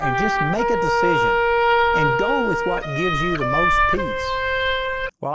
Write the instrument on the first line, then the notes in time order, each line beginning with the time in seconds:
oboe
0.00 G4
0.57 A#4
2.81 D#5
3.40 D5
3.97 C5